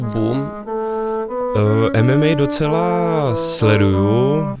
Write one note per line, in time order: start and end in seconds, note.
0.00 0.65 G#3
0.65 1.27 A3
1.27 1.60 B3
1.63 1.95 C#4
1.95 2.61 D4
2.62 3.24 A3
3.24 3.57 E3
3.58 3.90 D3
3.90 4.56 G3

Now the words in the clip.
boom. Uh, eh, MMA docela sleduju.